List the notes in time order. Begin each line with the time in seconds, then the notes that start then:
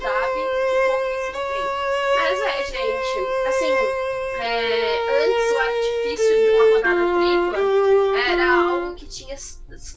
0.00 C5
1.33 C#5
2.74 C5
4.44 A#4
6.17 A4
6.84 F4
7.55 G4
8.27 F4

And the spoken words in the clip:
Dhabi em pouquíssimo tempo. Mas é, gente, assim, é, antes o artifício de uma rodada tripla era algo que tinha se